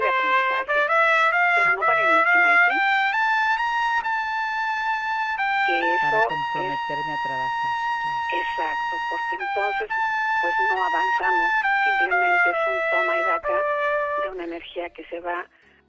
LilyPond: \new Staff \with { instrumentName = "trumpet" } { \time 4/4 \tempo 4 = 134 c''4. d''8 e''4 f''4 | e''4 f''4 g''4 a''4 | ais''4 a''2. | g''4 a''4 ais''2~ |
ais''1~ | ais''4 g''4 a''2 | ais''4 a''4 g''4 f''4 | e''2 d''2 | }